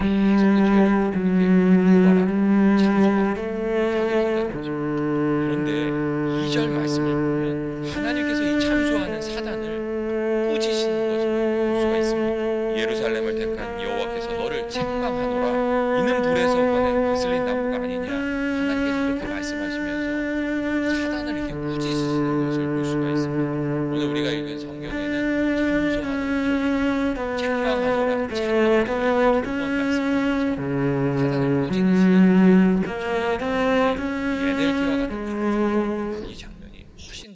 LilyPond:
\new Staff \with { instrumentName = "cello" } { \time 4/4 \tempo 4 = 53 g4 fis4 g4 a4 | d2. d'4 | a1 | ais4 b2. |
cis'4 d'2 d4~ | d2 d'4 cis'4 | b4 a8 b8 cis'4 cis4 | fis4 ais8 c'8 cis'4 gis4 | }